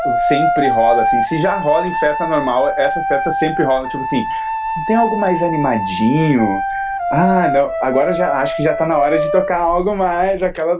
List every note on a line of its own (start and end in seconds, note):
0.00 0.62 F5
0.62 1.25 G5
1.25 2.53 A5
2.54 3.81 G5
3.83 6.37 A5
6.37 6.98 G5
6.98 7.62 F5
7.65 8.89 E5
8.89 9.53 D5